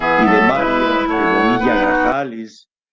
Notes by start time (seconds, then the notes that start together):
0.00 E3 B3 G#4 E5
0.25 F#3 A4
0.53 G#3 E4 B4
1.07 A3 C#5 F#5
1.59 B3 D#4 B4
1.89 F#4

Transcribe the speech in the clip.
y de Mario Bonilla Grajales,